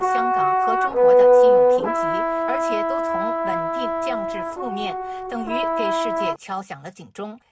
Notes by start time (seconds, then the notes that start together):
0.00 F#4
0.92 B3
1.85 E4
4.56 F#4
5.46 E4